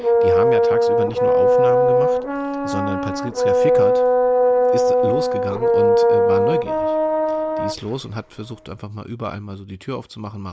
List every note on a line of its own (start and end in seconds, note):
0.00 1.11 A#3
1.12 2.23 B3
2.23 3.32 C#4
3.32 5.55 B3
5.57 6.65 A#3
6.65 7.76 D#4